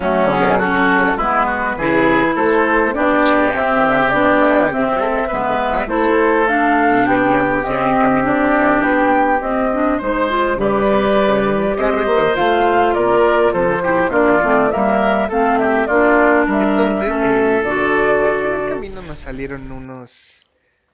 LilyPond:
<<
  \new Staff \with { instrumentName = "flute" } { \time 4/4 \tempo 4 = 102 fis'8 gis'8 a'4 b'2 | c''4 d''4 e''4 d''4 | e''2 c''4 f''4 | g''4 dis''4 d''4 g''4 |
dis''4 c''4 d''2 | dis''4 f''4 d''4 c''4 | d''4 e''4 f''8 e''8 d''4 | e''2 d''2 | }
  \new Staff \with { instrumentName = "oboe" } { \time 4/4 cis'4 fis'4 e'8 fis'8 gis'4 | a'4 g'2.~ | g'8 a'8 b'4 a'2 | g'1~ |
g'4 c''4 b'2 | c''2 ais'4 a'8 g'8 | f'4 ais'4 a'8 g'8 f'4 | ais'4 a'2. | }
  \new Staff \with { instrumentName = "clarinet" } { \time 4/4 a8 b8 cis'4 b4 e'4~ | e'4 d'4 c'4 d'4 | c'4 b4 e'4 d'4~ | d'4 c'4 d'2 |
c'8 d'8 dis'8 f'8 g'2~ | g'4 f'2~ f'8 e'8 | d'8 c'8 ais4 c'4 d'4~ | d'4 cis'4 fis'2 | }
  \new Staff \with { instrumentName = "bassoon" } { \time 4/4 fis2 gis4 e4 | a4 b4 c'4 b4 | c'4 gis4 a2 | b4 c'2 b4 |
c'4 gis4 g2 | c'8 ais8 a4 ais4 f4 | ais8 a8 g4 a4 ais4 | g4 a4 d2 | }
>>